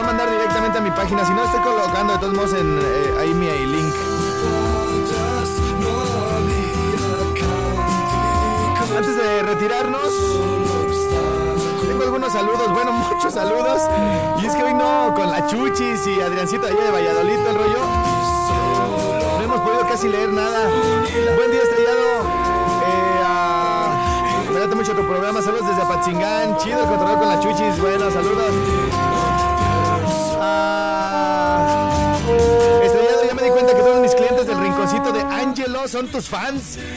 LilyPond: \new Staff \with { instrumentName = "trombone" } { \time 4/4 \tempo 4 = 54 e'4 f'4 g'2~ | g'2. f'4 | gis'4 g'2 f'4 | dis'4 d'4 g'4 gis'4 |
f'4 dis'8 f'8 g'8 a'8 ais'4 | f'2 g'4 f'8 dis'8 | d'4 g'4 f'4 dis'4 | d'4 ais4 b4 cis'4 | }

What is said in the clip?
a mandar directamente a mi página. Si no, estoy colocando de todos modos en, eh, ahí mi link. Antes de retirarnos, tengo algunos saludos, bueno, muchos saludos. Y es que hoy no, con la Chuchis y Adriancito allá de Valladolid, el rollo. Hemos podido casi leer nada. Buen día, estrellado. Eh, ah, me late mucho tu programa. Saludos desde Apatzingán. Chido el cotorreo con la chuchis. Bueno, saludos. Ah, Estrellado, ya me di cuenta que todos mis clientes del rinconcito de Angelo son tus fans.